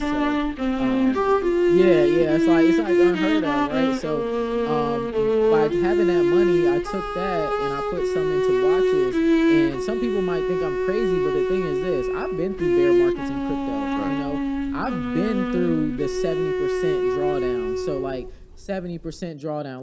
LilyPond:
\new Staff \with { instrumentName = "viola" } { \time 4/4 \tempo 4 = 105 d'4 c'4 g'8 f'4. | e'4 f'8 dis'8 d'8 c'8 ais4~ | ais4 a4 f'2 | gis'2 fis'2 |
e'4 fis'2.~ | fis'2 f'4 cis'4~ | cis'2 b2 | fis'1 | }